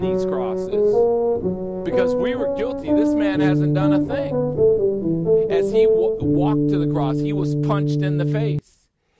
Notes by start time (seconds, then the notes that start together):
0.00 F#3
0.70 G#3
0.92 A#3
1.42 F#3
1.90 B3
2.37 C#4
2.87 D4
3.34 D3
3.80 D4
4.09 C#4
4.31 B3
4.56 A3
4.77 G3
5.01 E3
5.24 A3
5.48 G3
5.71 A3
6.21 D3